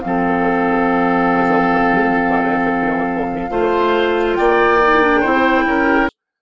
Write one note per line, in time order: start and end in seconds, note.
0.00 3.50 F3
0.00 3.50 C4
0.00 4.34 F5
0.06 3.50 A4
3.50 4.37 A3
3.50 4.80 F4
3.50 4.37 C5
4.34 5.24 A#3
4.34 5.20 D5
4.34 6.08 G5
4.82 5.02 D#4
5.02 5.23 D4
5.20 5.65 C4
5.20 6.09 E4
5.20 5.64 C5
5.65 6.09 C#4
5.65 6.09 A#4